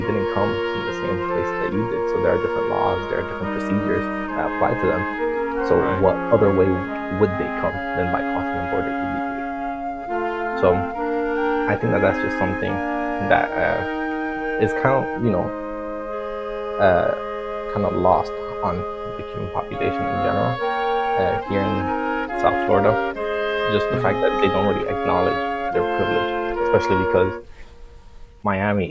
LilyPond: <<
  \new Staff \with { instrumentName = "flute" } { \time 4/4 \tempo 4 = 70 cis''4 c''4 cis''2 | dis''4 c''4 ais'8 c''8 cis''4 | dis''4 f''2.~ | f''4~ f''16 g''8 gis''2 g''16~ |
g''4.~ g''16 dis''2~ dis''16~ | dis''2. f''4 | g''4 gis''4 f''4 dis''4 | gis''4 f''2 cis''4 | }
  \new Staff \with { instrumentName = "oboe" } { \time 4/4 ais'4. a'8 ais'2~ | ais'4 gis'4. fis'8 gis'4~ | gis'2.~ gis'8. f'16~ | f'8. ais'4 gis'4 ais'4~ ais'16~ |
ais'4.~ ais'16 c''2~ c''16~ | c''2. cis''4~ | cis''4 c''8 ais'8 gis'8 ais'8 c''4 | dis''4 cis''4 c''4 ais'4 | }
  \new Staff \with { instrumentName = "clarinet" } { \time 4/4 f'1 | dis'2~ dis'16 cis'4.~ cis'16~ | cis'8 c'8 cis'2~ cis'8. f'16~ | f'16 c'8 d'4 dis'4 ais4 dis'16~ |
dis'2~ dis'8. gis'4~ gis'16~ | gis'1 | ais'4 dis'4 f'8 g'8 gis'4~ | gis'2 f'2 | }
  \new Staff \with { instrumentName = "bassoon" } { \time 4/4 ais4 f4 ais4. gis8 | g4 gis4 ais4 f4 | gis4 cis2~ cis8. a16~ | a8. ais4 c'4 d'4 dis'16~ |
dis'8. dis4 gis2~ gis16~ | gis2. cis'8 c'8 | ais4 c'4 cis'4 gis4 | c'4 cis'4 a4 ais4 | }
>>